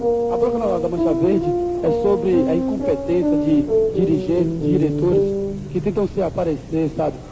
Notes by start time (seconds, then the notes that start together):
0.00 A#3
0.96 E4
1.41 F4
1.85 A#3
2.31 C4
2.79 C#4
3.20 D4
3.67 A3
3.93 G3
4.10 F#3
4.36 E3
4.60 D3
5.10 G3